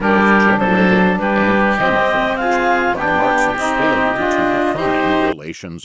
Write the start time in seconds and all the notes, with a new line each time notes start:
0.00 G3 D4 G4 A#4
0.58 F#3 A4 C5
1.18 G3 G4 B4
1.77 C4 D#5
2.36 F4 G#4 F5
2.95 B3 D4 G4 G5
3.56 C4 D#4 D#5
4.16 D4 F4
4.75 D#4 G4 C5